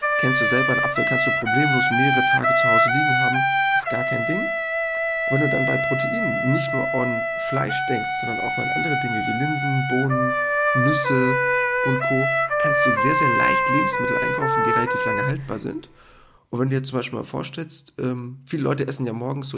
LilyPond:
\new Staff \with { instrumentName = "trumpet" } { \time 4/4 \tempo 4 = 125 d''2 e''4 fis''4 | g''4 e''4 fis''4 g''4 | e''1~ | e''1 |
fis''1~ | fis''4 d''2 b'4~ | b'4 e''4 d''4 c''4~ | c''4 b'4 a'4 b'4 | }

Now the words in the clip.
kennst du selber einen Apfel, kannst du problemlos mehrere Tage zu Hause liegen haben, ist gar kein Ding. Und wenn du dann bei Proteinen nicht nur an Fleisch denkst, sondern auch mal an andere Dinge wie Linsen, Bohnen, Nüsse und Co., kannst du sehr, sehr leicht Lebensmittel einkaufen, die relativ lange haltbar sind. Und wenn du dir zum Beispiel mal vorstellst, ähm, viele Leute essen ja morgens so